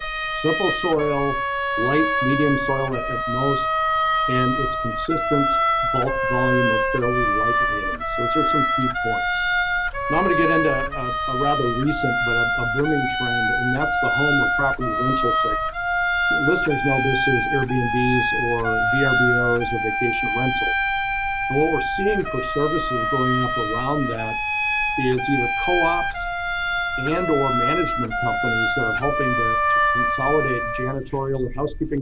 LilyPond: \new Staff \with { instrumentName = "oboe" } { \time 4/4 \tempo 4 = 62 dis''4 cis''2 dis''4~ | dis''4~ dis''16 e''4 c''4 d''8.~ | d''16 e''4 f''4 cis''4 dis''8.~ | dis''16 f''4 fis''4 f''4 dis''8.~ |
dis''16 f''4 g''4 gis''4 f''8.~ | f''16 g''2~ g''8. dis''4~ | dis''4 gis''4 g''4 f''4 | e''4 f''4 d''2 | }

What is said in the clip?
simple soil, light, medium soil at, at most, and it's consistent bulk volume of fairly like items. So those are some key points. Now I'm going to get into a, a rather recent but a, a, booming trend, and that's the home or property rental segment. Listeners know this is Airbnbs or VRBOs or vacation rental. And what we're seeing for services growing up around that is either co-ops and or management companies that are helping to, to consolidate janitorial or housekeeping